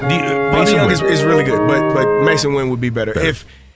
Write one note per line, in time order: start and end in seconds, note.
0.00 0.48 C#3
0.00 1.23 C#4
0.00 1.00 G#4
0.00 0.98 F5
0.48 0.97 C#4
0.98 1.48 G3
0.98 1.48 A#4
0.98 1.47 D#5
1.24 1.47 A#3
1.47 1.98 D#3
1.47 2.46 D#4
1.47 1.73 G#4
1.47 1.96 C#5
1.73 1.98 G4
1.96 2.47 G#3
1.96 2.48 G#4
1.96 2.45 C5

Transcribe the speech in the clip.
Yeah. De- uh, Mason DeYoung is, is really good, but but Mason Wynn would be better. Better. if